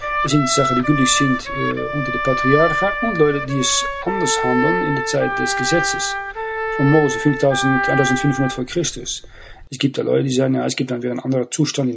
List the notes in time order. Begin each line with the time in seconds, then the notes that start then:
0.00 D5
0.29 E5
0.83 D5
1.45 C#5
1.75 D5
3.48 C#5
4.05 A4
5.18 G4
6.34 A4
7.48 G4